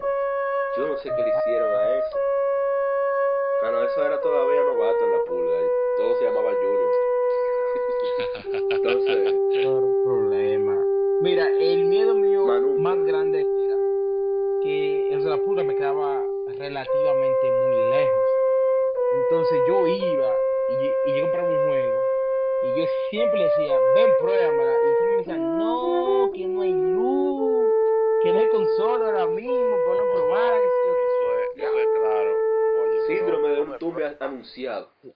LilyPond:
\new Staff \with { instrumentName = "horn" } { \time 4/4 \tempo 4 = 57 cis''4 dis''4 cis''2 | b'8 ais'8 b'2. | g'1~ | g'1 |
c''2 b'4 c''4~ | c''2 d''8 c''8 ais'4 | e'8 f'16 g'16 fis'4 a'2 | b'2 a'2 | }